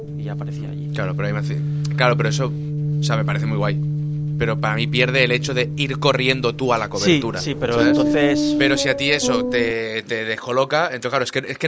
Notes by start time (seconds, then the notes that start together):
0.00 D3
7.77 D4
8.73 C#4
9.21 B3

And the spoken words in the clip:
y ya aparecía allí. Claro, pero ahí me hace- Claro, pero eso. O sea, me parece muy guay. Pero para mí pierde el hecho de ir corriendo tú a la cobertura. sí, pero ¿sabes? entonces- Pero si a ti eso te, te descoloca, entonces claro, es que, es que